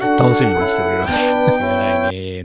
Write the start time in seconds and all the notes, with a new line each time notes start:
0.00 D4 F#4 A4 F#5
0.57 C#4 E4
1.05 B3 D4 B4 G5
1.60 E4 C#5